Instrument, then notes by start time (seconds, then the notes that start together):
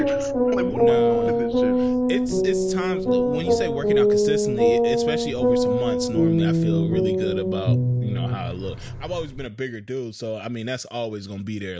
tuba
0.00 C#4
0.34 B3
0.77 A#3
1.52 B3
2.29 F#3
3.05 B3
3.46 A#3
3.81 G#3
4.57 A#3
5.40 B3
6.13 E3
6.91 F#3
7.65 B2